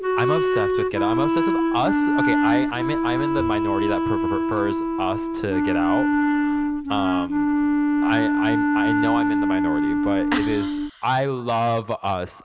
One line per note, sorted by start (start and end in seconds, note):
0.00 0.91 F#4
0.92 1.81 E4
1.81 2.71 D4
2.74 5.47 E4
5.47 6.83 D4
6.83 7.27 C#4
7.27 10.90 D4